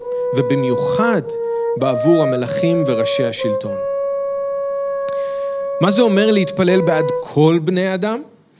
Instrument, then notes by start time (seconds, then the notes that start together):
horn
0.00 B4
1.23 A#4
1.79 D#5
2.44 C#5
3.37 C5
3.62 C#5
6.65 B4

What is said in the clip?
ובמיוחד בעבור המלכים וראשי השלטון. מה זה אומר להתפלל בעד כל בני אדם?